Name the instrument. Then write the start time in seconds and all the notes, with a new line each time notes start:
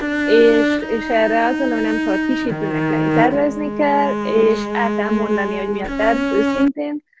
cello
0.00 D4
0.80 D#4
2.50 D#3
3.31 G#3
5.87 C#4